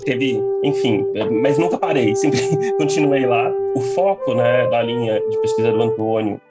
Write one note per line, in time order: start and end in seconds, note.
0.00 1.18 G4
1.18 1.78 A4
1.79 4.18 G4
4.18 4.78 C5
4.79 5.09 A#4
5.10 5.99 A4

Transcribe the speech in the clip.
teve, enfim, mas nunca parei, sempre continuei lá. O foco, né, da linha de pesquisa do Antônio